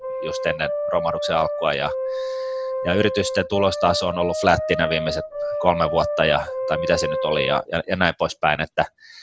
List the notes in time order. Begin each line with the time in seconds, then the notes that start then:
0.00 C5
0.60 D5
1.78 C5
3.51 D5
4.10 D#5
5.30 D5
6.45 C5